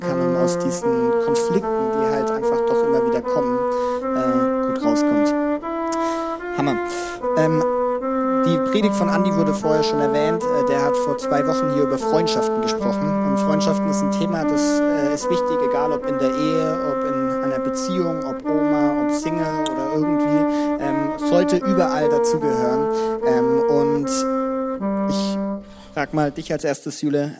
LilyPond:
\new Staff \with { instrumentName = "bassoon" } { \time 4/4 \tempo 4 = 75 f4 ais4 a4 ais4 | b4 c'4 d'4 e'4 | f'4 b4 c'4 g4 | a4 b4 c'4 a4 |
g2 d'4 b4 | c'2. d'4 | dis'4 d'4 dis'8 d'8 c'8 ais8 | a4 ais4 c'4 g4 | }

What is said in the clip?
kann, um aus diesen Konflikten, die halt einfach doch immer wieder kommen, äh, gut rauskommt. Hammer. Ähm, die Predigt von Andy wurde vorher schon erwähnt. Äh, der hat vor zwei Wochen hier über Freundschaften gesprochen. Und Freundschaften ist ein Thema, das äh, ist wichtig, egal ob in der Ehe, ob in einer Beziehung, ob Oma, ob Single oder irgendwie, ähm, sollte überall dazugehören. Ähm, und ich frage mal dich als erstes, Jule.